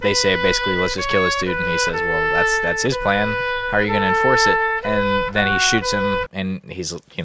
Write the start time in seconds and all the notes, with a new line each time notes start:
0.01 B4
0.97 C#5
1.46 B4
1.92 A4
2.91 B4
3.88 A4
4.83 B4
5.34 F#4
5.81 B4